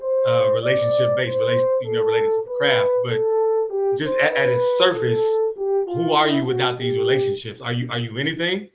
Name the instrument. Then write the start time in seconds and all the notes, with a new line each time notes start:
horn
0.00 C5
0.62 D5
1.25 C5
1.84 A4
2.46 B4
3.08 A4
3.69 G4
4.04 C5
4.28 B4
4.93 A4
5.56 G4
5.86 F4
6.19 E4
6.46 F#4
6.79 G4